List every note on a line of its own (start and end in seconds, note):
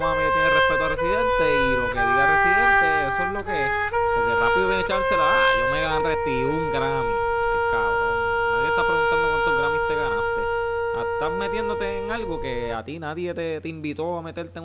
0.00 0.97 C5
0.97 1.95 B4
1.95 3.42 G4
3.45 3.92 G#4
3.92 4.90 A#4
4.90 5.88 C5
5.89 12.76 A#4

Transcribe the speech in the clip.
mama y le tiene respeto a Residente. Y lo que diga Residente, eso es lo que es. Porque rápido viene a echársela. Ah, yo me gané un Grammy. Ay, cabrón. Nadie está preguntando cuántos Grammys te ganaste. Ah, Estás metiéndote en algo que a ti nadie te, te invitó a meterte en